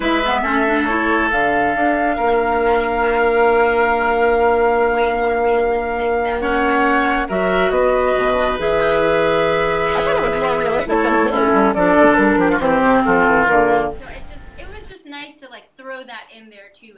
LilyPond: <<
  \new Staff \with { instrumentName = "flute" } { \time 4/4 \tempo 4 = 138 e''2 cis''4 f''4~ | f''1~ | f''1~ | f''2~ f''8. fis''4~ fis''16~ |
fis''8. e''4 dis''2 e''16~ | e''1~ | e''4 cis''4 a'4 d''4 | ais'4 c''4 a'4 ais'4 | }
  \new Staff \with { instrumentName = "oboe" } { \time 4/4 b'4 a'2.~ | a'4 ais'2.~ | ais'1~ | ais'2~ ais'8. cis''4~ cis''16~ |
cis''8. ais'4 b'2~ b'16~ | b'1~ | b'4 a'4 e'4 a'4~ | a'8 g'16 f'16 g'4 f'2 | }
  \new Staff \with { instrumentName = "clarinet" } { \time 4/4 e'8 b8 cis'8 d'8 e'4 d'4~ | d'1~ | d'1~ | d'2~ d'8. cis'4~ cis'16~ |
cis'8. fis'2. gis'16~ | gis'1~ | gis'4 e'4 cis'4 d'4~ | d'4 c'2 ais4 | }
  \new Staff \with { instrumentName = "bassoon" } { \time 4/4 gis4 a2 d4 | d'4 ais2.~ | ais1~ | ais1~ |
ais8. fis4 b4 b,4 e16~ | e1~ | e4 a4. g8 f8 d8 | g8 f8 e8 c8 f8 e8 d4 | }
>>